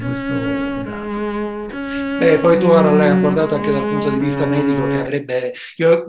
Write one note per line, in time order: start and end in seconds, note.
0.01 0.85 C#4
0.85 1.69 G#3
1.72 2.54 C#4
2.54 3.37 F#3
3.37 4.21 G#3
4.21 5.05 C#3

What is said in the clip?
questo dato. Beh, poi tu ora l'hai abordato anche dal punto di vista medico che avrebbe, io